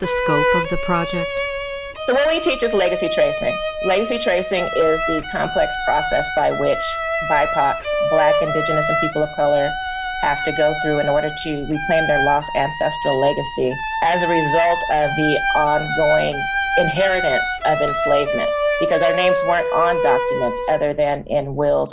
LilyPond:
\new Staff \with { instrumentName = "violin" } { \time 4/4 \tempo 4 = 92 b'4 cis''2 dis''4~ | dis''2. e''4 | fis''2 e''2 | d''4 e''4 fis''2~ |
fis''2 g''4 ais''4~ | ais''4 a''2 g''4 | fis''4 g''4 fis''4 e''4 | d''4 cis''4 b'2 | }